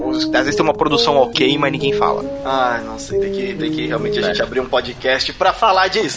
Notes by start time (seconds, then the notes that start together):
0.00 D#4
0.46 G#3
0.90 A#3
1.34 D#3
1.78 G#3
2.21 C#4
3.10 G3
3.54 D#3
3.97 G#3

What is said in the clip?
às vezes tem uma produção ok, mas ninguém fala. Ah, não sei, tem que, tem que realmente a É. gente abrir um podcast pra falar disso.